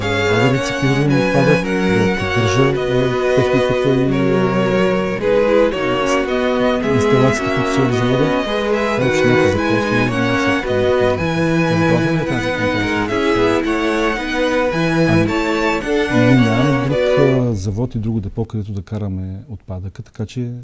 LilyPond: <<
  \new Staff \with { instrumentName = "violin" } { \time 4/4 \tempo 4 = 110 f''4 fis''4 gis''4 fis''4~ | fis''4 dis''2~ dis''8 cis''8~ | cis''4. b'4 cis''4 dis''8~ | dis''8 e''2 dis''4. |
e''8 fis''4 gis''4 fis''4 dis''8~ | dis''8 gis''2 fis''4. | e''4 fis''2 gis''4 | a''4 fis''2 d''4 | }
  \new Staff \with { instrumentName = "violin" } { \time 4/4 cis''2 b'4 ais'4 | cis''4 b'2~ b'8 ais'8~ | ais'4. gis'4 fis'4.~ | fis'8 gis'4 fis'2 b'8~ |
b'2~ b'8 cis''4 b'8~ | b'2.~ b'8 ais'8 | gis'4 cis''4 b'2 | cis''4 a'8 b'8 cis''4 b'4 | }
  \new Staff \with { instrumentName = "viola" } { \time 4/4 gis'4 cis'2. | fis'1~ | fis'4. dis'8 e'8 dis'8 cis'8 b8~ | b4. cis'4 b8 cis'8 gis'8~ |
gis'8 fis'4 e'8 dis'8 cis'4 fis'8~ | fis'8 e'2~ e'8 dis'4 | e'2 dis'4 e'4~ | e'4 d'4 cis'4 fis'4 | }
  \new Staff \with { instrumentName = "cello" } { \time 4/4 cis'8 b8 ais8 gis8 fis8 f8 fis4 | ais4 b2~ b8 fis8~ | fis4. gis4 ais4 b8~ | b8 gis4 ais4 b4 gis8~ |
gis8 dis4 gis4 ais4 b8~ | b8 e2 b4 gis8 | cis'8 b8 a4 b4 e4 | a4 d'4 ais4 b4 | }
>>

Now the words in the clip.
вади рециклируем отпадък, да поддържа а, техниката и а, инсталациите, които са в завода, а общината заплаща на всеки тон депониран отпадък. Изгодна ли е тази концесия за общината? Ами, ние нямаме друг завод и друго депо, където да караме отпадъка, така че...